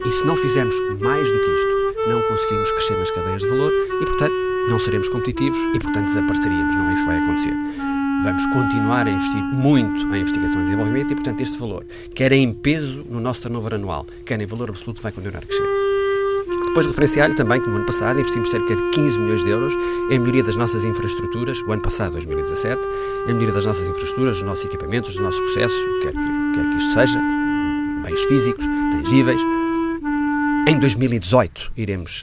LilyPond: \new Staff \with { instrumentName = "clarinet" } { \time 4/4 \tempo 4 = 62 fis'4 g'4 a'4. g'8 | fis'4. e'8 d'2 | cis'2 d'2 | f'1 |
g'4 f'8 dis'8 f'2~ | f'2. g'4~ | g'2 fis'4 d'4~ | d'4 g'8 d'8 e'4 d'4 | }